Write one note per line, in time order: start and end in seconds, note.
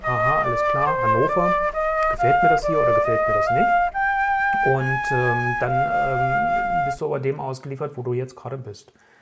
0.02 0.43 D#5
0.43 0.86 D5
0.86 1.28 C5
1.28 1.72 D5
1.73 2.16 D#5
2.18 2.61 F5
2.62 3.04 D5
3.04 3.46 D#5
3.46 3.90 F5
3.93 4.77 G5
4.77 5.64 G#5
5.65 6.96 F5